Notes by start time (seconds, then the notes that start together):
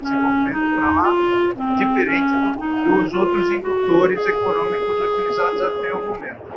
0.00 C#4
0.51 D#4
1.01 F4
1.55 C4
2.04 C#4
2.57 D#4
3.09 F4
3.61 F#4
4.13 G#4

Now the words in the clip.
desenvolvimento para lá, diferente do- dos outros indutores econômicos utilizados até o momento.